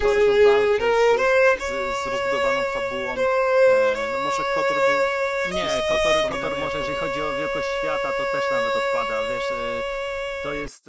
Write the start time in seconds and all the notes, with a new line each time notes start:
0.00 G#4
0.79 A#4
1.17 C5
1.59 C#5
3.16 C5
3.94 C#5
5.51 D#5
6.32 C#5